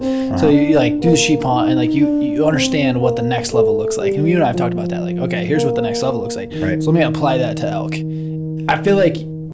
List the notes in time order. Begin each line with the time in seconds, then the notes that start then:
0.00 C4
0.50 D4
1.01 A#3
1.50 D#4
2.00 D4
2.51 C4
2.99 A#3
3.51 A3
4.00 G3
4.53 F3
5.53 A#3
6.50 D#3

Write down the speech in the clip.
Uh-huh. So you, you, like do the sheep hunt and like you you understand what the next level looks like. And you and I have talked about that. Like, okay, here's what the next level looks like. Right. So let me apply that to elk. I feel like